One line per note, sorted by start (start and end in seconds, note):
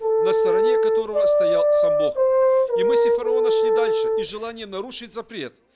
0.00 1.07 A4
1.12 2.15 D5
2.15 2.68 C5
2.68 3.22 A#4
3.22 4.29 A4